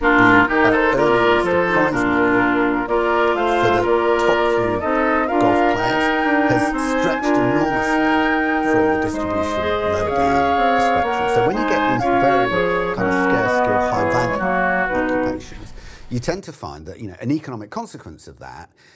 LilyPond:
<<
  \new Staff \with { instrumentName = "flute" } { \time 4/4 \tempo 4 = 125 ais'4. c''8 d''4 c''4 | ais'2 d''4 f''4 | d''2 dis''4 f''4 | g''2 gis''2 |
g''2. dis''4~ | dis''4 f''2 fis''4 | gis''4 f''4 cis''4 ais'4 | dis''4 cis''2 b'4 | }
  \new Staff \with { instrumentName = "oboe" } { \time 4/4 f'4 g'8 a'8 ais'4 a'4 | f'2 ais'4 c''4 | ais'2 a'4 ais'4~ | ais'2 c''4 ais'4~ |
ais'2. c''4~ | c''4 cis''2. | c''4 cis''2 fis'4~ | fis'4 gis'4 fis'2 | }
  \new Staff \with { instrumentName = "clarinet" } { \time 4/4 d'4 dis'4 f'4. dis'8 | d'2 f'2~ | f'2 dis'4 f'4 | dis'2. f'4 |
dis'1 | gis'2. ais'4 | dis'4 f'8 fis'8 gis'4 cis'4 | b4. ais16 gis16 ais4 dis'4 | }
  \new Staff \with { instrumentName = "bassoon" } { \time 4/4 ais4 dis4 ais4 f4 | ais,2 ais4 a4 | ais2 c'4 d'4 | dis'4 d'4 c'4 d'4 |
dis'2 dis4 gis4~ | gis4 cis'4 c'4 ais4 | gis4 cis'4 f4 fis4 | b4 e4 fis4 b,4 | }
>>